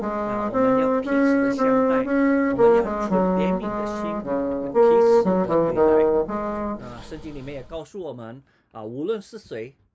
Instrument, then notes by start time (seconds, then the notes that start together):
bassoon
0.00 G#3
0.52 C4
1.04 C#4
1.57 C4
2.04 C#4
2.57 A#3
2.84 G#3
3.09 F#3
3.60 G#3
4.23 C#3
4.73 A#3
5.23 F#3
5.47 E3
5.74 D#3
6.27 G#3